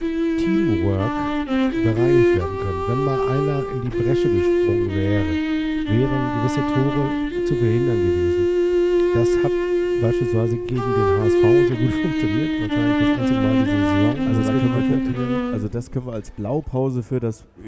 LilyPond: \new Staff \with { instrumentName = "viola" } { \time 4/4 \tempo 4 = 123 e'2 d'4 c'8 e'8 | f'4 g'2. | f'2 dis'2 | d'2. f'4~ |
f'1~ | f'2 g'4 f'4 | dis'2 d'4 c'4 | d'4 c'2 b4 | }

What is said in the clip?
Teamwork bereinigt werden können. Wenn mal einer in die Bresche gesprungen wäre, wären gewisse Tore zu verhindern gewesen. Das hat beispielsweise gegen den HSV sehr gut funktioniert. Wahrscheinlich das einzige Mal diese Saison, Also da können wir-. Also das können wir als Blaupause für das,